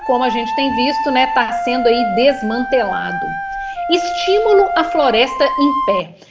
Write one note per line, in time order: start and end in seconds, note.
0.00 1.49 A5
1.49 2.24 F5
2.25 3.75 G5
3.75 5.25 F5
5.25 6.00 C6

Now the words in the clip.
como a gente tem visto, está né, tá sendo aí desmantelado. Estímulo à floresta em pé